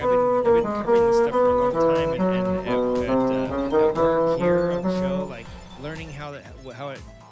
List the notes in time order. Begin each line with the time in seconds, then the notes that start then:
0.00 B3
0.43 A#3
0.62 G#3
0.85 A#3
1.30 B3
1.72 E3
2.17 F#3
2.65 B2
3.05 C3
3.48 C#3
3.70 D#3
3.93 E3
4.39 F3
4.82 F#3